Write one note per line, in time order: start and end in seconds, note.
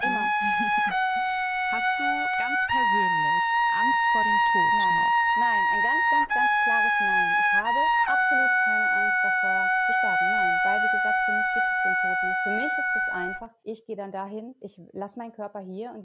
0.00 0.90 G#5
0.90 2.68 F#5
2.68 6.26 A#5
6.28 7.63 G#5
7.64 8.06 A#5
8.06 13.43 F#5